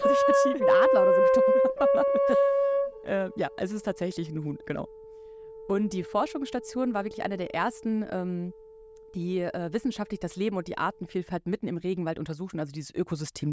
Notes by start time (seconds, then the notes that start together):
0.00 C#5
0.59 C5
1.76 C#5
2.92 A4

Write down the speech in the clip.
Also ich hätte wie ein Adler oder so getrunken. äh, ja, es ist tatsächlich ein Huhn, genau. Und die Forschungsstation war wirklich eine der ersten, ähm, die äh, wissenschaftlich das Leben und die Artenvielfalt mitten im Regenwald untersuchen, also dieses Ökosystem